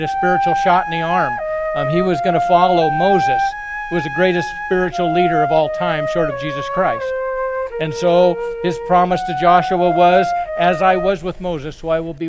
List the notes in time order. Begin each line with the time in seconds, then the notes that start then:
0.00 G5
0.70 G#5
1.38 D#5
2.11 F5
2.80 G5
3.50 G#5
4.91 F5
5.61 D#5
6.29 C#5
6.99 C5
7.70 A#4
9.07 F#5
9.77 F5
10.45 D#5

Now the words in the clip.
a spiritual shot in the arm. Um, he was going to follow Moses, who was the greatest spiritual leader of all time, short of Jesus Christ. And so his promise to Joshua was, As I was with Moses, so I will be